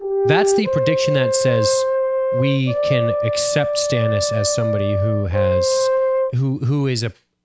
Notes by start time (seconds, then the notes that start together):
0.00 G4
0.64 C5
2.66 D5
5.32 C5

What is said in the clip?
that's the prediction that says we can accept Stannis as somebody who has who who is a